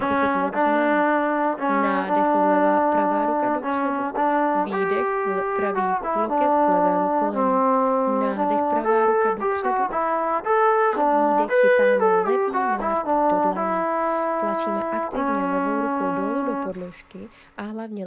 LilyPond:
\new Staff \with { instrumentName = "trombone" } { \time 4/4 \tempo 4 = 115 cis'4 d'2 cis'4 | d'2. cis'4 | d'4 g'2 fis'8 e'8 | d'2 c'2 |
d'4 a'4 g'8 fis'8 e'4 | a'4 d'4 b'4 a'8 g'8 | fis'8 e'8 d'4 e'2~ | e'4 cis'2. | }